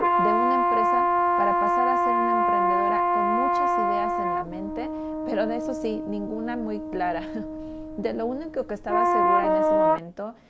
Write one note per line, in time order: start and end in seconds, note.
0.00 4.44 F4
4.44 8.88 D#4
8.88 9.42 F4
9.42 9.98 D#4